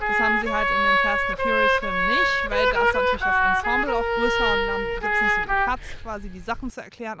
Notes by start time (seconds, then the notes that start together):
0.00 G#4
0.45 C#5
1.38 C5
1.81 C#5
2.51 B4
2.74 A#4
2.93 B4
3.20 F#4
3.63 G#4
3.87 A#4
5.01 G#4
5.47 G4